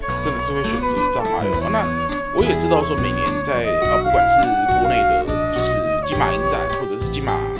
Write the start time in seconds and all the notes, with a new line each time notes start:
0.01 C#5
0.81 B4
1.19 A4
1.41 B4
1.60 C#5
2.44 G#4
2.80 C#5
3.62 D#5
4.03 F5
4.43 F#5
4.83 F5
5.25 D#5
6.02 C#5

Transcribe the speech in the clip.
真的是会选择障碍哦。那我也知道说，每年在啊，不管是国内的，就是金马影展，或者是金马